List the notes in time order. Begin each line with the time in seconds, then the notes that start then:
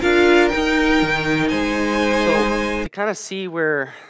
0.00 D4 F4 A#4 F5
0.48 D#4 G5
0.54 D#4
1.02 D#3
1.48 G#3 C5 G#5